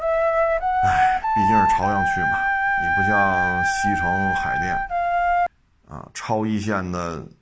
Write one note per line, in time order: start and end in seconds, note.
0.00 0.59 E5
0.59 1.18 F#5
1.21 1.80 A5
1.81 4.89 G5
4.89 5.47 F5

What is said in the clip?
哎，毕竟是朝阳区嘛。你不像西城海淀，啊，超一线的